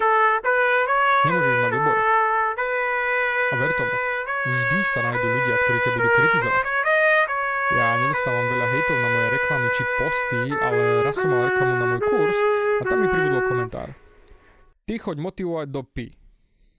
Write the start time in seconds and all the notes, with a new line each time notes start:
0.00 A4
0.43 B4
0.86 C#5
1.29 B4
1.71 A4
2.56 B4
4.26 C#5
5.13 B4
5.99 A#4
6.41 C5
6.64 C#5
6.84 D#5
7.27 C#5
8.13 B4
10.50 A4
10.71 G#4
11.16 F#4
12.00 G#4
12.84 F#4